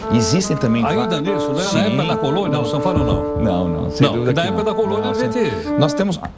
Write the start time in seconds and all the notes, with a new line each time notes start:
0.00 A3
0.42 G#3
0.82 A3
1.24 D3
1.63 G3
2.01 A3
2.41 D3
4.44 A3
5.63 D4